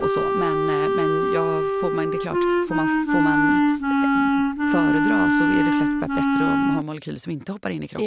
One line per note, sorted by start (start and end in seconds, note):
0.00 2.28 G4
2.30 2.67 F4
2.67 3.04 D#4
3.04 3.78 D4
3.78 4.54 C#4
4.56 6.06 D4
6.06 6.81 C#4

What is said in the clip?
Och så. Men, eh, men ja, får man, det är klart, får man, får man eh, föredra så är det klart bättre att ha molekyler som inte hoppar in i kroppen